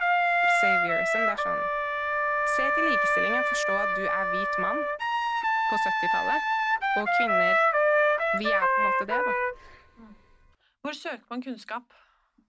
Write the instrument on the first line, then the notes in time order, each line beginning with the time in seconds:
trumpet
0.00 F5
0.88 E5
1.37 D5
4.99 A#5
5.43 A5
6.81 G5
7.05 F5
7.27 E5
7.73 D5
8.18 E5
8.44 D5
8.61 C5
9.10 B4